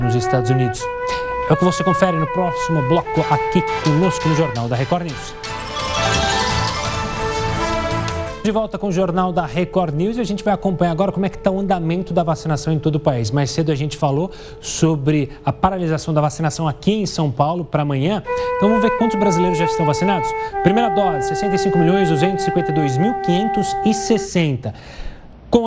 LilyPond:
\new Staff \with { instrumentName = "flute" } { \time 4/4 \tempo 4 = 79 fis'4 b'4 cis''4 b'4 | a'4 b'4 a'2~ | a'1~ | a'1~ |
a'1~ | a'1 | b'4 a'2 g'4~ | g'1 | }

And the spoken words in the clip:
nos Estados Unidos. É o que você confere no próximo bloco aqui conosco no Jornal da Record News. De volta com o Jornal da Record News e a gente vai acompanhar agora como é que está o andamento da vacinação em todo o país. Mais cedo a gente falou sobre a paralisação da vacinação aqui em São Paulo para amanhã. Então vamos ver quantos brasileiros já estão vacinados. Primeira dose, 65 milhões 252 mil 560. Com